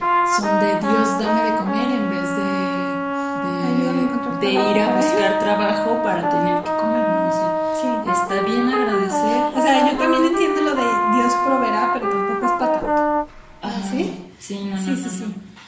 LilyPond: \new Staff \with { instrumentName = "trombone" } { \time 4/4 \tempo 4 = 145 f'4 dis'4 cis'4 dis'4 | cis'1~ | cis'2. dis'4~ | dis'2. d'4 |
dis'2.~ dis'8 f'8 | g'4 gis'8 g'8 d'4 dis'8 d'8 | c'4 g'4 f'2~ | f'4 g'4 f'8 dis'8 d'4 | }